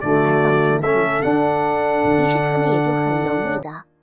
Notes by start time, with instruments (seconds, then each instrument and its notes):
0.00 tuba D3, trombone A3, horn F#4, trumpet D5
0.79 tuba A3, trombone C#4, horn A4, trumpet E5
1.22 trombone D4, tuba D4, trumpet F#5
2.04 tuba D3
3.22 tuba D4
3.43 tuba C#4